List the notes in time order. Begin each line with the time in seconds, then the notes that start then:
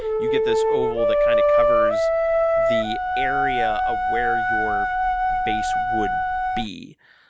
0.00 A4
0.95 D5
1.90 E5
2.82 F#5